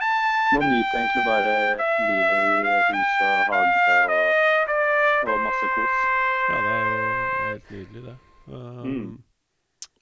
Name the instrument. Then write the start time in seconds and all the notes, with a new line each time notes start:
trumpet
0.00 A5
0.60 G5
1.78 E5
2.63 F5
2.92 G5
3.51 F5
4.08 D#5
4.67 D5
5.26 C5